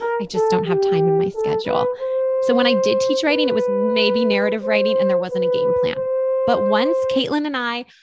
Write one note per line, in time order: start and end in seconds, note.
0.00 0.30 A#4
0.33 0.65 A4
0.65 1.31 G4
1.34 1.65 A4
1.65 1.98 B4
1.98 3.27 C5
3.27 4.59 B4
4.60 5.26 C5
5.28 5.94 B4
5.94 7.26 C5